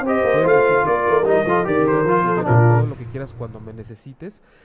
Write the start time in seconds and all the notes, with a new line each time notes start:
0.00 C4 G4 C5
0.07 D#5
0.23 A#3
0.43 A3 F4 F5
0.86 A#3 A#4 D5
1.06 A3
1.22 G3 D#4
1.28 D#5
1.45 F3 F4 A4
1.64 D#3 G4 A#4 D5
1.87 C5
2.04 F3 F4
2.25 A4
2.36 D#4
2.43 A#2 D4 F4 A#4